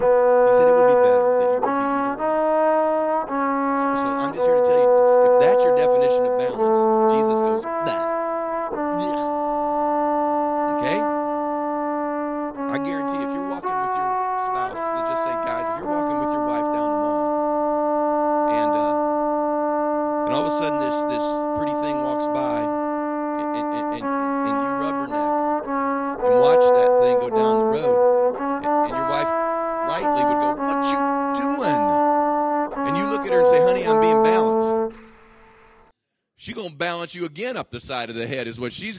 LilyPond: \new Staff \with { instrumentName = "trombone" } { \time 4/4 \tempo 4 = 55 b4. cis'8 dis'4 cis'4 | b2 a4 e'4 | d'2.~ d'8 cis'8~ | cis'8 fis'4 e'4 d'4.~ |
d'1~ | d'2 cis'4 d'8 cis'8 | b4 a8 b8 cis'16 d'16 e'4 d'8 | cis'4 d'4 cis'8 b8 a4 | }